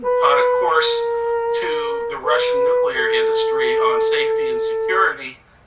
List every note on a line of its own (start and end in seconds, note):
0.02 0.72 B4
0.72 2.19 A#4
2.24 2.95 B4
2.95 5.13 A4